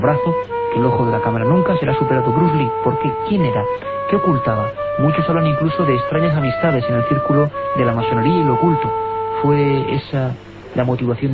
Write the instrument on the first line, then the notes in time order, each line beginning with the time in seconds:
saxophone
0.00 B4
0.48 A#4
1.38 B4
1.84 A4
3.33 B4
3.81 C#5
4.74 D5
5.65 C#5
6.11 D5
6.39 E5
6.79 D5
7.50 C#5
7.97 A4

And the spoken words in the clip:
brazo que el ojo de la cámara. Nunca será superado Bruce Lee. ¿Por qué? ¿Quién era? ¿Qué ocultaba? Muchos hablan incluso de extrañas amistades en el círculo de la masonería y lo oculto. ¿Fue esa la motivación